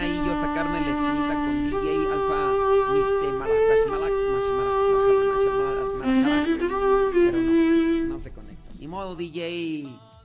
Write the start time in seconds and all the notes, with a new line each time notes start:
0.00 D4
1.71 G4
3.45 A4
3.88 G4
6.03 C4
6.24 D4
6.46 E4
6.60 F4
6.69 G4
7.12 F4
7.32 E4